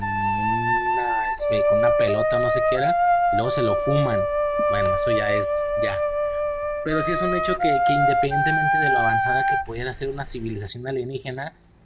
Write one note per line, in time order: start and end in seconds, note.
0.00 1.38 A5
1.39 2.07 D5
2.07 2.75 D#5
2.75 3.43 F5
3.43 6.88 D5
6.88 7.57 D#5
7.58 8.27 F5
8.29 9.67 G5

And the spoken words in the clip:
una, con una pelota o no sé qué era, luego se lo fuman. Bueno, eso ya es, ya. Pero sí es un hecho que, que independientemente de lo avanzada que pudiera ser una civilización alienígena,